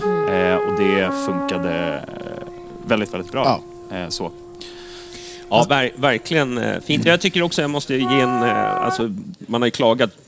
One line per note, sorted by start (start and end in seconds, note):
0.00 1.00 G#4
1.03 2.00 C#4
2.00 8.00 F4
8.00 9.00 F#4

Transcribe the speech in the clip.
Eh, och det funkade eh, väldigt, väldigt bra. Eh, så. Ja, ver verkligen eh, fint. Jag tycker också jag måste ge en... eh, Alltså, man har ju klagat